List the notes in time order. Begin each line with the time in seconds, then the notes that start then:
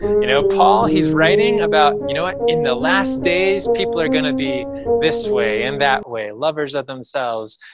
0.01 G#3
0.40 G3
0.82 D#3
1.22 G#3
2.00 C#4
2.39 A#3
2.80 C4
3.22 C#4
3.65 A#3
4.05 C4
4.44 C#4
4.85 A#3
5.23 G#3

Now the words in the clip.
You know, Paul, he's writing about, you know what, in the last days, people are going to be this way and that way, lovers of themselves,